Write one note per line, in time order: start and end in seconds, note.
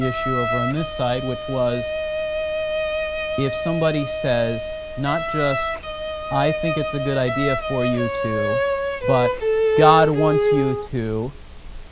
0.00 0.72 E5
0.75 5.04 D#5
5.04 5.77 E5
5.83 7.25 D#5
7.25 7.61 E5
7.61 7.96 D#5
7.96 9.01 C#5
9.01 9.37 B4
9.40 10.12 A4
10.14 10.86 G#4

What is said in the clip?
the issue over on this side, which was if somebody says not just I think it's a good idea for you to, but God wants you to,